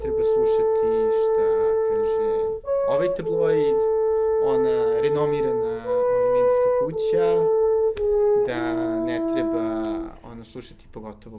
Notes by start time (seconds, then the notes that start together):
0.00 A4
2.64 C#5
3.22 A4
5.84 B4
6.91 A4
7.95 G#4
8.52 E4